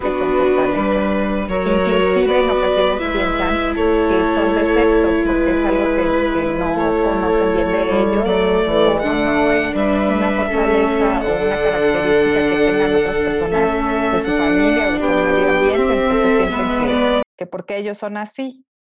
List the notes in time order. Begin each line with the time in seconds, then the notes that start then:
0.00 B3 D4 F#4 B4
0.73 G3 B4
1.48 F#3 F#4 A#4 C#5
2.23 B3 B4 D5
2.98 G#3 E4 E5
3.74 A3 A4 C#5
5.24 G#3 B4
6.74 A3 A4 C#5
7.89 G3
8.25 F#3 A3 D5
8.66 E3
8.99 D3 D4 F#5
9.73 G3 B4 E5
10.47 A3 C#4 A4
11.20 D3 D4 F#5
13.50 A3 C#4 E5
14.23 D4 F#5
14.99 B3 G4 G5
15.73 C4 E5
16.10 A4
16.49 G#3 B3 B4
16.87 D5